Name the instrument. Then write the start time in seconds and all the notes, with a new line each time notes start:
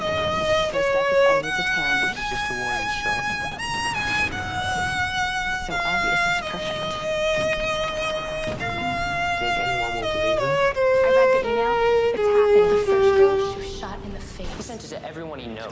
violin
0.00 D#5
0.72 C#5
1.43 F#5
2.15 G#5
3.58 A#5
3.94 G#5
4.31 F#5
5.70 F5
6.42 D#5
8.59 F5
10.02 D#5
10.38 C#5
10.74 C5
11.43 A#4
12.16 G#4
12.85 G4